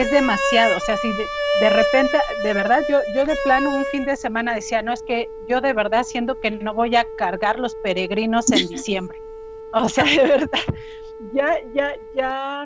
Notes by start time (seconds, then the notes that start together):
0.00 C#5
0.78 D5
3.29 C#5
4.11 A4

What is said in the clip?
es demasiado, o sea, si de, de, repente, de verdad, yo, yo de plano un fin de semana decía, no, es que yo de verdad siento que no voy a cargar los peregrinos en diciembre. O sea, de verdad, ya, ya, ya